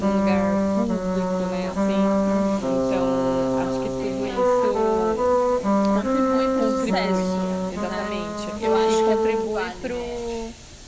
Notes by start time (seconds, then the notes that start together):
0.00 G3
0.88 F#3
1.75 G3
2.59 C3
4.34 B3
4.73 A3
5.15 B3
5.63 G3
6.02 C4
6.87 F#3
7.75 G#3
8.60 A3